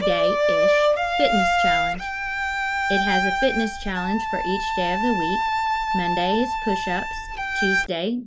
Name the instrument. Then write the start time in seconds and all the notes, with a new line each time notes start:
violin
0.00 D5
0.96 F5
1.99 G5
3.94 A5
7.37 G5